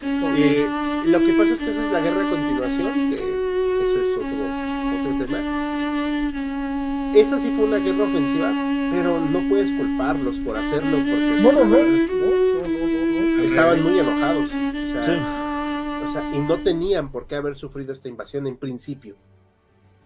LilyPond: \new Staff \with { instrumentName = "viola" } { \time 4/4 \tempo 4 = 114 cis'4 d'4 e'4 d'4~ | d'4 cis'4 fis'2 | cis'2 d'2 | cis'1~ |
cis'1 | d'8 cis'8 d'4 e'4 fis'4 | e'2 d'4. cis'8 | d'1 | }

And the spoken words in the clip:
Eh, lo que pasa es que eso es la guerra de continuación, que eso es otro, otro tema. Esa sí fue una guerra ofensiva, pero no puedes culparlos por hacerlo, porque no, no, no, no, no, no, estaban muy enojados. O sea, o sea, y no tenían por qué haber sufrido esta invasión en principio.